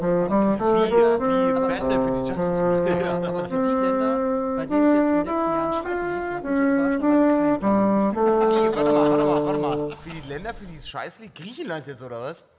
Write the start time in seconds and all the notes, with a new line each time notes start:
0.00 F3
0.29 G3
0.58 A3
0.89 A#3
1.18 C4
1.79 C3
2.35 F3
3.49 C4
4.69 D4
5.25 E4
5.83 F4
6.42 C#4
7.00 D4
7.61 G3
8.14 A3
8.74 D3